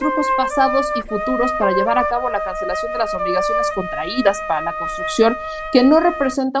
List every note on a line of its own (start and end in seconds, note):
0.00 0.49 C5
0.49 1.03 D5
1.07 1.60 D#5
1.60 1.85 C5
1.85 2.12 D5
2.12 3.18 D#5
3.18 3.70 D5
3.70 6.35 D#5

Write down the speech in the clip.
flujos pasados y futuros para llevar a cabo la cancelación de las obligaciones contraídas para la construcción, que no representa